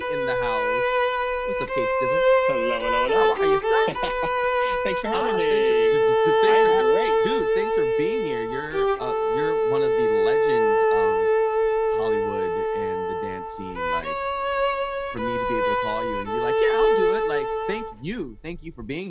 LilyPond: \new Staff \with { instrumentName = "violin" } { \time 4/4 \tempo 4 = 107 b'2. c''4~ | c''4 b'8 a'8 g'8 a'8 b'4~ | b'4 a'2.~ | a'2.~ a'8 g'8 |
a'1~ | a'1~ | a'8 b'8 cis''2 b'4~ | b'4 a'2. | }